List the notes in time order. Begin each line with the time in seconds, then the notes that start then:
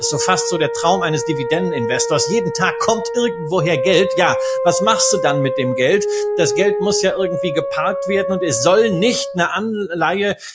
0.00 A#4
3.56 C5
5.87 G#4
7.09 C#5